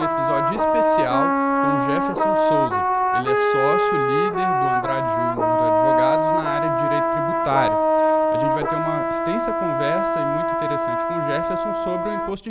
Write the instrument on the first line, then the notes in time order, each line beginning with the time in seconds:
trombone
0.00 E4
0.57 D#4
1.09 C#4
2.18 D#4
2.70 F#4
3.25 G#4
4.32 F#4
4.83 E4
5.39 D#4
6.43 E4
7.53 D#4
8.63 E4